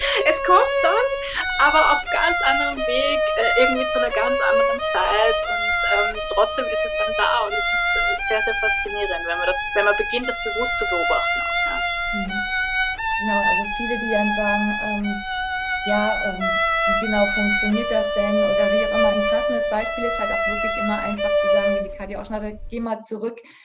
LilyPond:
\new Staff \with { instrumentName = "violin" } { \time 4/4 \tempo 4 = 88 cis''2 fis''4 f''4 | dis''4 f''8 dis''8 cis''4 dis''4 | f''4 dis''2 f''4 | g''4 gis''2 f''4~ |
f''2 fis''4 a''4 | gis''2 fis''2 | e''4 fis''4 d''2~ | d''4 e''2 d''4 | }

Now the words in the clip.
es kommt dann, aber auf ganz anderem Weg, äh, irgendwie zu einer ganz anderen Zeit. Und ähm, trotzdem ist es dann da und es ist äh, sehr, sehr faszinierend, wenn man das, wenn man beginnt, das bewusst zu beobachten auch. Ja. ja. Genau, also viele, die dann sagen, ähm, ja, ähm, wie genau funktioniert das denn oder wie auch immer. Ein passendes Beispiel ist halt auch wirklich immer einfach zu sagen, wie die Katja auch schon hatte, geh mal zurück